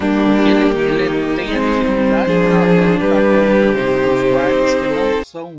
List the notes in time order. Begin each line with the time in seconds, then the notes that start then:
0.00 G3 A#3 D4 G4
0.74 D#3 D#4
1.47 G#3 C4 C5
1.87 G3
2.25 F3 D4 G#4
2.99 G3 G4 B4
3.73 C3 D#4 C5
4.49 C4
4.88 A4